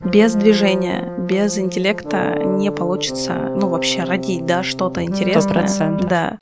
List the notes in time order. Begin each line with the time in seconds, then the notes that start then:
0.01 F3
2.03 D3
3.05 C3
5.09 G3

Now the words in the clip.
без движения, без интеллекта не получится, ну, вообще родить, да, что-то интересное. 100%. Да.